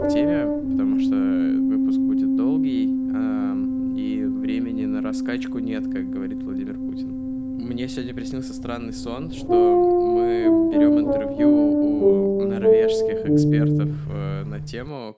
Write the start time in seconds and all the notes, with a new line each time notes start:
0.00 D4
0.61 C4
9.49 F4
10.40 E4
10.72 D4
11.06 C#4
11.36 D4
11.99 G3
12.61 A3
13.24 D3